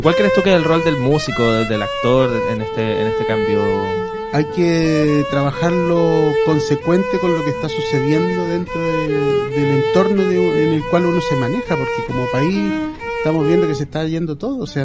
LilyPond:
\new Staff \with { instrumentName = "violin" } { \time 4/4 \tempo 4 = 139 c''4 b'4. dis''8 e''4 | cis''4 b'4 a'2~ | a'2.~ a'16 d''8 cis''16~ | cis''8. b'4 a'2 b'16~ |
b'4.~ b'16 a'2~ a'16 | b'4 gis'4 a'4. gis'8 | a'4 b'2 ais'4 | b'4 dis'4 ais'4 gis'4 | }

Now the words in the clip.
cuál crees tú que es el rol del músico, del, del actor en este en este cambio? Hay que trabajarlo consecuente con lo que está sucediendo dentro de- del entorno de- en el cual uno se maneja, porque como país estamos viendo que se está yendo todo, o sea,